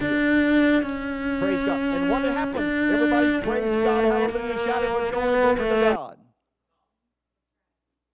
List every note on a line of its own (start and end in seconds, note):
0.00 0.82 D4
0.82 2.54 C#4
2.56 3.42 D4
3.44 4.29 A3
4.29 5.13 A#3
5.13 5.56 B3
5.58 5.96 A3